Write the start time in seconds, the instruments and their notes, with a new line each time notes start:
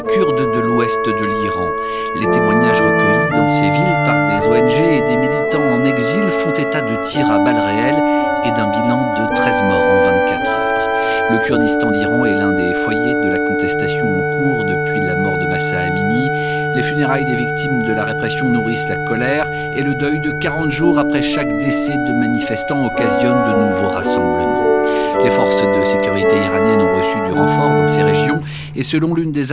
0.00 tuba A3, trombone E4, horn A4, trumpet C#5
2.20 tuba F3, trombone A3, trumpet D5
2.76 tuba E3
3.28 tuba D3, trombone D4, trumpet F5
4.38 tuba A3, trumpet E5
5.49 trombone C#4
7.12 trombone D4, tuba D4, trumpet F#5
8.19 tuba C#4
9.29 tuba B3, horn B4, trumpet G5
10.39 tuba C#4, trombone E4, horn A4
11.45 trombone D4, tuba D4, trumpet F#5
13.65 tuba D3
20.80 tuba D4
21.32 trumpet E5
21.86 trumpet F#5
22.39 tuba C#4
22.92 tuba B3, trombone C#4, horn C#5
23.50 tuba A#3
24.02 tuba B3, trombone D4, horn F#4
24.59 tuba A3
25.13 tuba G3, horn B4, trumpet E5
26.18 tuba A3, trombone C#4, horn A4
27.29 tuba D3, trombone A3, trumpet F#5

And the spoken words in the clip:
kurde de l'ouest de l'Iran. Les témoignages recueillis dans ces villes par des ONG et des militants en exil font état de tirs à balles réelles et d'un bilan de 13 morts en 24 heures. Le Kurdistan d'Iran est l'un des foyers de la contestation en cours depuis la mort de Massa Amini. Les funérailles des victimes de la répression nourrissent la colère et le deuil de 40 jours après chaque décès de manifestants occasionne de nouveaux rassemblements. Les forces de sécurité iraniennes ont reçu du renfort dans ces régions et selon l'une des